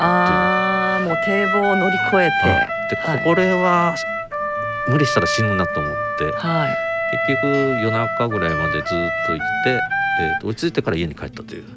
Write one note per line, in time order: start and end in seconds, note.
0.00 1.07 D5
1.08 1.61 E5
1.62 2.12 F#5
2.12 2.66 G5
2.67 4.28 E5
4.31 6.44 D5
6.44 8.30 E5
8.30 8.83 D5
8.84 9.38 E5
9.38 9.89 F#5
9.89 10.43 G5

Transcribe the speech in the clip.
ああもう堤防を乗り越えて。うん。ではい。これは無理したら死ぬなと思って。はい。結局夜中ぐらいまでずっといて、えー、と落ち着いてから家に帰ったという。